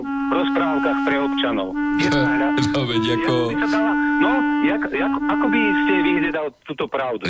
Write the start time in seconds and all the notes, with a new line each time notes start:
0.00 C#4
1.71 D4
2.90 E4
3.49 D4
4.91 C#4
5.18 D4